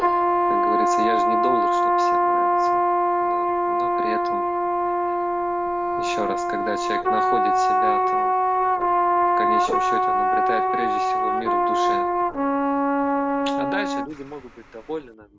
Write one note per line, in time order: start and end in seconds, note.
0.00 7.04 F4
7.04 8.80 F#4
8.80 9.68 F4
9.71 11.45 F#4
11.45 12.33 F4
12.33 14.09 C#4